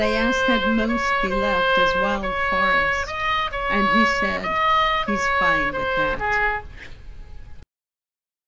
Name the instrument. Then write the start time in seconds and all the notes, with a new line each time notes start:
oboe
0.00 C5
0.87 C#5
1.29 C5
2.22 C#5
3.06 D#5
3.51 C#5
4.43 D#5
5.06 C#5
5.72 C5
6.19 G#4